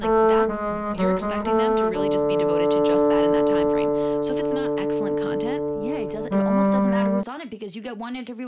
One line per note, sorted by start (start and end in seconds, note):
0.02 0.47 A3
0.47 0.95 G#3
0.97 1.20 F#3
1.20 1.44 G#3
1.44 1.91 A3
1.92 6.30 D3
6.30 7.23 G3